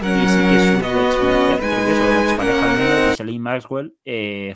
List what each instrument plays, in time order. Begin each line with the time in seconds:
0.00 cello F#3, viola C#4, violin A#4 F#5
0.80 viola B3, cello B3, violin F#4 D#5
1.19 viola C#4
1.58 cello G#3, viola D#4, violin B4 G#5
2.37 cello A#3, viola C#4, violin A#4 F#5
2.78 cello C4, viola D#4